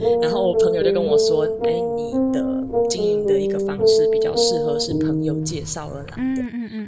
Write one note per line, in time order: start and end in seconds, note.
0.00 0.52 A#3
0.52 0.79 A3
0.79 1.05 G3
1.05 1.60 A3
1.60 2.12 A#3
2.12 2.66 C4
2.72 2.97 A#3
2.97 3.24 G#3
3.24 3.78 G3
3.79 4.33 A3
4.34 4.88 A#3
4.90 5.44 D#3